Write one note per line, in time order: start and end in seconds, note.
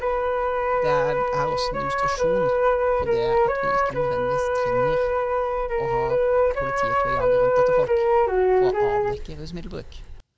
0.00 1.73 B4
1.73 2.17 C#5
2.17 3.05 B4
3.05 3.47 A#4
3.47 3.91 C#5
3.94 5.69 B4
5.69 6.09 A#4
6.09 6.53 B4
6.55 7.20 C#5
7.20 7.86 B4
7.87 8.27 A#4
8.27 8.71 F#4
8.73 9.16 G#4